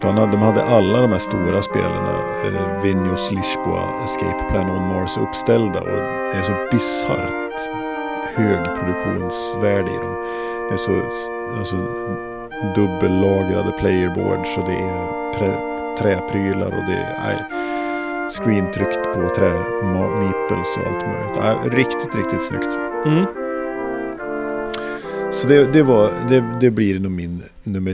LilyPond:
<<
  \new Staff \with { instrumentName = "trumpet" } { \time 4/4 \tempo 4 = 72 c''2 d''2 | c''2. dis''4 | f''4 g''4 f''8 dis''8 d''4~ | d''2. g''4~ |
g''4 f''2. | g''4 f''4 dis''4 d''4 | c''2 d''8 c''8 ais'8 a'8 | g'4 f'4 g'4 a'4 | }
  \new Staff \with { instrumentName = "flute" } { \time 4/4 g'4 c''2 b'4 | g'2. c''4~ | c''8 ais'4. c''4 ais'4~ | ais'1~ |
ais'1~ | ais'2~ ais'8 c''4 ais'8~ | ais'4 a'8 g'8 f'8 e'8 d'4 | e'4 d'4 c'2 | }
  \new Staff \with { instrumentName = "saxophone" } { \time 4/4 dis'2 gis'4 g'8 f'8 | dis'2. g'4 | f'4 dis'8 d'8 c'4 f'4~ | f'2. dis'4~ |
dis'4 d'2. | dis'4 f'4 g'8 f'4. | g'4 f'8 e'8 d'8 e'8 f'4 | c'8 ais8 a4 g4 f4 | }
  \new Staff \with { instrumentName = "bassoon" } { \time 4/4 c'8 ais8 gis8 g8 f4 g4 | c2. c'4 | d'4 dis'4 a4 ais4~ | ais2 ais,4 dis4~ |
dis4 ais2. | dis'4 d'4 g8 a8 ais4 | dis4 f4 ais8 c'8 d'8 ais8 | c'8 c8 d4 e4 f4 | }
>>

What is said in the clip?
de hade alla de här stora spelarna, eh, Vinhos, Lisboa, Escape Plan, On Mars uppställda och det är så bisarrt hög produktionsvärde i dem. Det är så alltså, dubbellagrade playerboards och det är pre, träprylar och det är nej, screentryckt på trä, ma- meeples och allt möjligt. Nej, riktigt, riktigt snyggt. Mm. Så det, det, var, det, det blir nog min nummer